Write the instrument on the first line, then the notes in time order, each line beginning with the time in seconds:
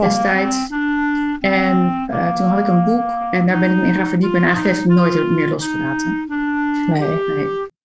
clarinet
0.01 A#3
0.33 C4
0.69 D4
1.41 C4
2.09 A#3
3.49 D#4
4.20 F4
4.52 D#4
4.87 F4
5.58 D#4
6.27 D4
6.98 G4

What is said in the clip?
destijds. En uh, toen had ik een boek en daar ben ik me in gaan verdiepen. En eigenlijk heeft het nooit meer losgelaten. Nee. Nee.